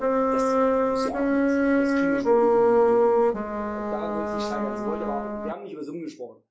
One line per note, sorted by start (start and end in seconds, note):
0.00 1.11 C4
1.12 2.23 C#4
2.24 3.33 A#3
3.33 5.53 G#3